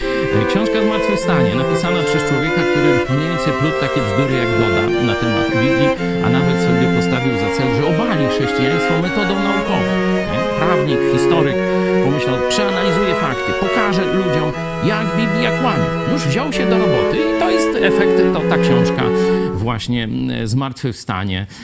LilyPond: <<
  \new Staff \with { instrumentName = "violin" } { \time 4/4 \tempo 4 = 98 c''2. f''4~ | f''4 e''2 f''4 | g''4.~ g''16 f''2~ f''16~ | f''8. dis''4 f''4 fis''8 f''8 dis''16~ |
dis''4.~ dis''16 cis''2 dis''16~ | dis''8. e''4 fis''8 e''8 dis''4 e''16~ | e''2. d''4 | cis''4 a'4 b'4 a'4 | }
  \new Staff \with { instrumentName = "violin" } { \time 4/4 g'4 a'8 b'8 c''2 | b'4 c''2. | d''4 c''8. a'2 ais'16~ | ais'4~ ais'16 gis'4. cis''4~ cis''16~ |
cis''8. c''4 gis'4 ais'4 b'16~ | b'4.~ b'16 cis''4 b'4~ b'16~ | b'2. a'4~ | a'4 cis'4 gis'4 fis'4 | }
  \new Staff \with { instrumentName = "viola" } { \time 4/4 e'2 a'8 g'8 a'4 | f'4 g'2 f'4~ | f'8 e'4~ e'16 c'2 cis'16~ | cis'8. dis'2 cis'4 ais'16~ |
ais'8. gis'8 fis'8 f'4 fis'4~ fis'16~ | fis'8. gis'4 fis'2 gis'16~ | gis'2. fis'4 | e'4 fis'4 cis'2 | }
  \new Staff \with { instrumentName = "cello" } { \time 4/4 c'8 b8 a4 f8 e8 d4 | d'4 c'4 ais4 a4 | ais4 c'8. f2 ais16~ | ais8. c'4 cis'8 c'8 ais8 gis8 fis16~ |
fis8. gis4 cis4 fis4 b16~ | b8. ais8 gis8 ais4 b4 e16~ | e2. fis8 gis8 | a4 gis8 fis8 f4 fis4 | }
>>